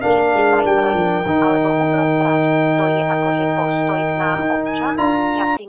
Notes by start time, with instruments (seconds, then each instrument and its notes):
0.00 tuba A#3, trombone D4, horn A#4, trumpet F5
0.33 tuba G#3
0.65 tuba G3, trumpet G5
0.93 tuba F3
1.25 tuba D#3, trombone D#4
4.35 tuba D#4
4.65 trumpet G#5
4.96 tuba D4, trombone F4, trumpet A#5